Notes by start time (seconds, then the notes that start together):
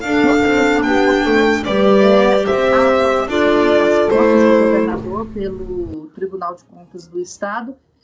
0.00 D4 A4 F5
0.44 C4
0.82 B3 G4 G5
1.23 A3 A4
1.64 G3 G4 B4 D5
2.46 C4 C5 E5
3.27 D4 F4 A4 D5
4.09 A3 E4 C5